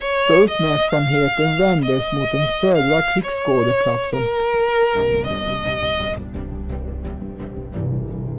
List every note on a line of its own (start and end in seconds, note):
0.01 0.46 C#5
0.47 0.89 D#5
0.89 1.81 F5
1.82 2.74 D#5
2.74 3.20 F5
3.23 4.12 C#5
4.12 5.24 A#4
5.24 6.15 D#5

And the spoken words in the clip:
då uppmärksamheten vändes mot den södra krigsskådeplatsen.